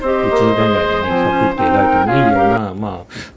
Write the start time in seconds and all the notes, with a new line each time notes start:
0.00 C4 G4 C5 D#5
0.30 A#3
0.53 G#3 G#4
1.01 C4 G#5
1.09 F3
1.28 C#4
1.55 C4 D#4 G5
1.81 A#4
2.05 C#4 F4 G#4 F5
2.34 G4 A#4